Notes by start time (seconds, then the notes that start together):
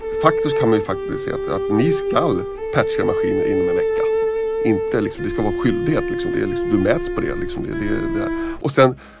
0.00 A4
0.86 G4
2.57 A4
5.16 F4
7.71 E4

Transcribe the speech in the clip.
faktiskt kan man ju faktiskt säga att, att ni skall patchar maskiner inom en vecka. Inte liksom, det ska vara skyldighet, liksom. Det är liksom, du mäts på det. Liksom. det, det, det Och sen,